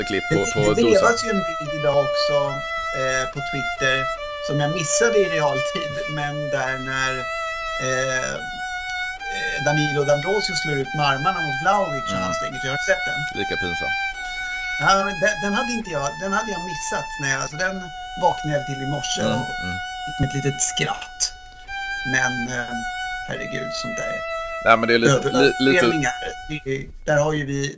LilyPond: \new Staff \with { instrumentName = "violin" } { \time 4/4 \tempo 4 = 72 f''4 e''4 d''4 e''4 | f''8 e''8 d''2. | e''2 fis''4 g''4 | fis''4 g''4 e''4 fis''4 |
g''4 fis''4 gis''4 a''4~ | a''4 fis''2.~ | fis''2 g''4 fis''4 | e''2 fis''2 | }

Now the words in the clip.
ett klipp på, på Det vevas ju en bild idag också eh, på Twitter som jag missade i realtid, men där när eh, eh Danilo D'Ambrosio slår ut med armarna mot Vlahovic mm. och han slänger sig. Har du sett den? Lika pinsam. Ja, den, den, hade inte jag, den hade jag missat. När jag, alltså den vaknade jag till i morse mm, och mm. med ett litet skratt. Men eh, herregud, sånt där Nej, men det är lite... Li, lite... Där, har ju vi,